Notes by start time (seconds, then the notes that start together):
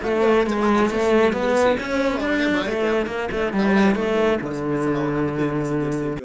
0.02 A3
0.46 G#3
0.90 A3
1.32 B3
1.80 C#4
2.20 D4
2.65 A3
3.06 A#3
3.31 A3
3.52 G3
3.95 A3
4.41 D3